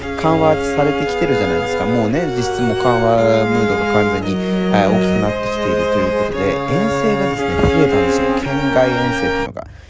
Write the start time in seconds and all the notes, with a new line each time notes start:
0.00 C#4 G#4 C#5 F5
1.05 B3
2.11 A#3 F#4 F#5
3.17 G#3 G#4 F5
4.21 F#3 A#4 D#5
5.25 G#3 G#4 C5
6.32 C#3 C#5 F5
7.36 C#4 G#4
7.89 C4
8.43 A#3 A#4 G5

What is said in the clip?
緩和されてきてるじゃないですか。もうね実質も緩和ムードが完全に、え大きくなってきているということで遠征がですね増えたんですよ。県外遠征っていうのが。